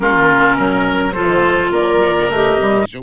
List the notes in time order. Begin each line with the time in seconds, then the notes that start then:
0.00 A#3 C#4 F4 A#4
0.56 F#3 A#4
1.12 F4 A4 C5
1.18 F3
1.71 A#3 A#4 D5
2.29 A3 G4 D#5
2.61 G3